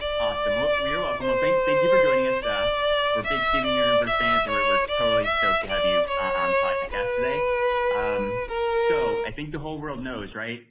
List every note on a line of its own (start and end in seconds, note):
0.00 1.21 D5
1.21 2.42 C5
2.42 3.23 D5
3.24 3.63 E5
3.63 4.04 D5
4.07 4.47 E5
4.47 4.87 C#5
4.87 5.23 D5
5.23 5.64 E5
5.69 6.07 D5
6.07 6.88 C#5
6.91 8.47 B4
8.47 9.28 A#4